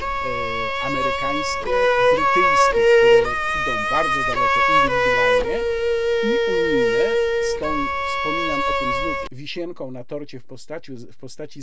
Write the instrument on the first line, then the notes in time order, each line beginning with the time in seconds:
viola
0.00 C#5
1.66 B4
2.17 C#5
2.72 A#4
3.24 D#5
4.35 C#5
4.87 B4
5.43 A#4
7.63 C#5